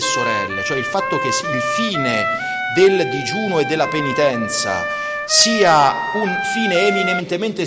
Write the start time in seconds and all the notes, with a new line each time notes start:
0.01 C5
0.48 D5
0.99 C5
1.42 D5
1.93 E5
2.38 F#5
2.86 G5
3.82 C5
4.32 D5
5.28 D#5
5.78 A#5
6.25 G5
6.74 F5